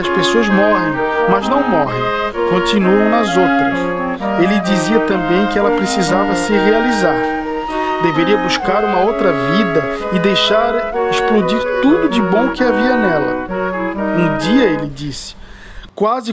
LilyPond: <<
  \new Staff \with { instrumentName = "flute" } { \time 4/4 \tempo 4 = 129 cis''4 c''4 ais'4 gis'4 | dis''4 cis''4 dis''4 f''4 | cis''4 dis''2 f''4~ | f''2 g''2 |
ais''4. gis''4 fis''4 e''8~ | e''4. dis''4 e''4 fis''8~ | fis''8 dis''8 cis''2 b'4~ | b'4 cis''4 dis''4 b'4 | }
  \new Staff \with { instrumentName = "oboe" } { \time 4/4 gis'2 g'4 dis'4 | c''4 ais'4 gis'2~ | gis'4 ais'8 gis'8 g'4 c''4 | ais'1~ |
ais'8 dis''2 c''4 cis''8~ | cis''4. b'2 cis''8~ | cis''8 b'4. ais'4 fis'4~ | fis'4 ais'8 gis'8 ais'4 gis'4 | }
  \new Staff \with { instrumentName = "clarinet" } { \time 4/4 f'4 dis'4. ais8 c'4 | gis'4 f'4 dis'4 cis'4~ | cis'8 c'8 ais4 dis'2 | d'8 c'8 d'4 dis'2~ |
dis'8 fis'4 dis'4 gis'4.~ | gis'2.~ gis'8 fis'8~ | fis'4 gis'16 fis'16 gis'8 fis'8 e'8 dis'4~ | dis'4 fis'8 e'8 dis'2 | }
  \new Staff \with { instrumentName = "bassoon" } { \time 4/4 cis4 gis4 dis4 gis,4 | gis4 ais4 c'4 cis'4 | f4 g4 f8 dis8 gis4 | ais8 gis8 g8 f8 dis2~ |
dis8 dis'4 c'4 gis4 cis'8~ | cis'4. gis2 ais8~ | ais8 b4 e8 fis4 b,4~ | b,4 fis4 g4 gis4 | }
>>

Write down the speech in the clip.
as pessoas morrem, mas não morrem, continuam nas outras. Ele dizia também que ela precisava se realizar. Deveria buscar uma outra vida e deixar explodir tudo de bom que havia nela. Um dia ele disse, quase